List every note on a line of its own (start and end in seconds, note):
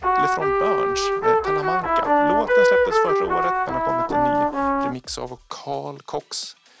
0.03 0.40 F#4
0.40 1.22 G4
1.22 1.43 A4
1.44 1.63 G4
1.63 1.83 F#4
1.84 2.05 E4
2.05 2.46 D4
2.48 2.89 B4
2.90 3.07 A4
3.07 3.28 G4
3.29 3.68 F#4
3.68 4.09 E4
4.11 4.52 D4
4.52 4.93 C#4